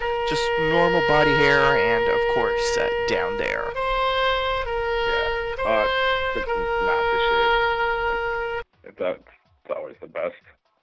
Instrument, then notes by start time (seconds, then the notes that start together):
oboe
0.00 A#4
3.74 C5
4.65 A#4
5.57 C5
6.47 A#4